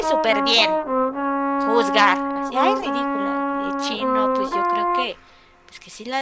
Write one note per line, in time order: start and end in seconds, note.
0.00 0.27 D#4
0.27 0.55 C#4
0.59 0.85 D#4
0.85 1.12 C4
1.12 2.53 C#4
2.53 2.81 C4
2.84 3.97 C#4
3.98 4.50 C4
4.50 5.07 F4